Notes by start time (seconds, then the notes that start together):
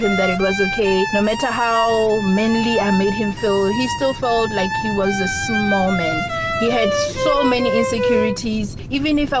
0.00 F5
0.39 G5
0.84 A5
1.23 A#5
2.09 A5
3.35 A#5
4.22 A5
5.03 G5
5.87 F5
6.28 E5
6.67 D5
7.15 C5
7.35 B4
7.57 C5
7.95 B4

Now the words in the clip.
him that it was okay, no matter how manly I made him feel, he still felt like he was a small man. He had so many insecurities. Even if I